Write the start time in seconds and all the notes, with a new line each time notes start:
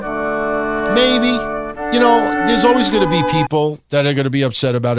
0.00 D3 A3 F#4 D5
1.74 D4 A4 F#5
2.33 C#4
2.90 B3 B4 G#5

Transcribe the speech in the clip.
maybe. You know, there's always going to be people that are going to be upset about